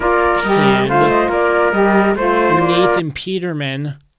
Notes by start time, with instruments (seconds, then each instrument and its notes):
0.00 cello A#3, saxophone F4, trumpet A#4, flute D5
0.43 cello G3, saxophone G4, flute D#5
0.85 cello A3, saxophone F4, trumpet C5, flute F5
1.08 flute D#5
1.29 cello A#3, trumpet A#4, flute D5
1.72 cello G3, saxophone G4, flute D#5
2.14 cello A3, saxophone F4, trumpet C5, flute C5
2.59 cello A#3, flute D5
2.81 trumpet A#4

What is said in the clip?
hand, Nathan Peterman